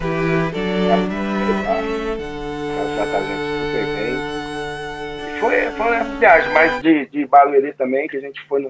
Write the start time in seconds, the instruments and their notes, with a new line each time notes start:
0.00 cello E3, viola E4, violin G4 B4
0.51 cello F#3, viola D4, violin A4 D5
1.09 cello G3, violin B4 E5
1.65 cello A3, viola C#4, violin A4
2.18 cello D3, viola D4, violin F#5
5.19 cello D4
5.71 cello C#4
6.26 cello B3, violin B4 G5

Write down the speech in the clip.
Eu recebi os caras da Império lá. Os caras trataram a gente super bem. E foi, foi nessas viagens, mas de, de Barueri também, que a gente foi no